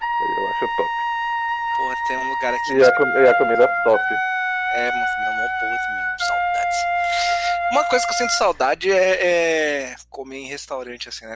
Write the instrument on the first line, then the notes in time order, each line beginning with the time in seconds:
trumpet
0.00 A#5
2.80 F5
3.92 F#5
6.19 F5